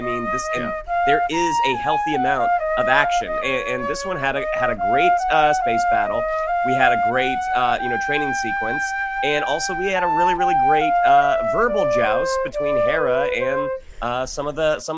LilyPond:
\new Staff \with { instrumentName = "flute" } { \time 4/4 \tempo 4 = 139 dis''2 f''4 ais''4 | gis''4 fis''8 f''8 dis''4 f''8 dis''8 | cis''2 dis''4 f''4 | fis''4 f''4 dis''4 f''4~ |
f''8 fis''4. g''2~ | g''2. a''4 | g''4 f''4 e''4 d''4 | c''4 d''4 b'4 c''4 | }